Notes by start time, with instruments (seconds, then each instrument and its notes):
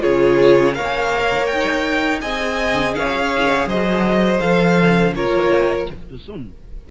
0.00 cello C#3, viola F4, violin G#4 C#5
0.73 viola A#4, violin C#5 F5
0.80 cello A#3
1.46 violin G5
1.52 cello D#4
2.21 cello C4, viola G#4, violin D#5 G#5
2.95 cello C#4, violin C#5 F5
3.66 cello F#3, violin C5 D#5
4.40 cello F3, viola A4, violin F5
5.13 cello A#3, viola F4, violin A#4 C#5